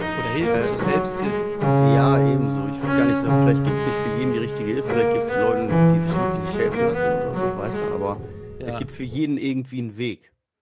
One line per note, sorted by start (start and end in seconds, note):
0.00 0.41 D#4
0.42 0.60 A#3
0.60 0.80 G#3
0.83 1.22 F#3
1.22 1.62 G#3
1.62 2.84 C#3
2.86 3.26 C#4
3.26 3.66 C#3
3.66 4.89 G#3
4.91 5.28 A#3
5.28 5.69 B3
5.70 6.11 E3
6.12 6.52 F#3
6.52 6.73 G#3
6.74 6.93 A#3
6.93 7.34 B3
7.34 7.73 F#3
7.73 8.13 G#3